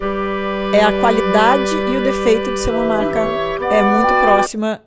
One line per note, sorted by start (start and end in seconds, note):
0.00 2.67 G3
0.00 4.01 G4
0.00 3.14 B4
0.00 2.69 D5
2.67 3.57 E3
2.67 3.59 E5
3.14 3.59 C#5
3.57 4.46 B3
3.57 4.46 D5
3.57 4.01 F#5
4.01 4.46 F#4
4.01 4.46 G5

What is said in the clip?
é a qualidade e o defeito de ser uma marca é, muito próxima